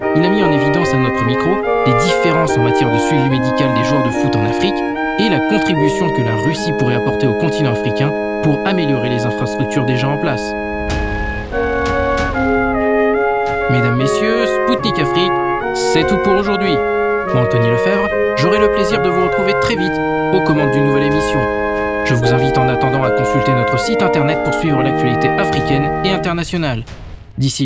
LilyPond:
<<
  \new Staff \with { instrumentName = "trumpet" } { \time 4/4 \tempo 4 = 73 dis''2 f''4 g''4 | gis''2 g''4 ais''4 | gis''1~ | gis''2 fis''4 f''8 dis''8 |
f''4 dis''4 cis''4 fis''4 | f''4 dis''2 f''4 | g''4 gis''2 g''4 | f''2 dis''2 | }
  \new Staff \with { instrumentName = "flute" } { \time 4/4 ais'4 c''4 d''8 c''8 ais'4 | c''4 ais'2. | c''1~ | c''2 cis''4 gis'4~ |
gis'8 cis''4 c''8 gis'4 ais'8 c''8 | cis''2 c''4 cis''8 c''8 | ais'4 c''2 g'4 | c''4 ais'8 gis'8 g'2 | }
  \new Staff \with { instrumentName = "horn" } { \time 4/4 g'4. gis'4. g'8 f'8 | dis'4 f'4 dis'2~ | dis'1~ | dis'2 cis'4 gis'4~ |
gis'4 fis'4 f'4 fis'4 | gis'4 ais'4 gis'2 | dis'1~ | dis'4 d'4 ais2 | }
  \new Staff \with { instrumentName = "tuba" } { \time 4/4 dis'8 d'8 c'4 ais4 dis'8 d'8 | c'4 d'4 dis'4 g4 | gis1~ | gis2 ais4 c'4 |
cis'4 gis4 cis4 ais4 | gis4 fis4 gis4 cis4 | dis4 gis2 ais4 | gis4 ais4 dis2 | }
>>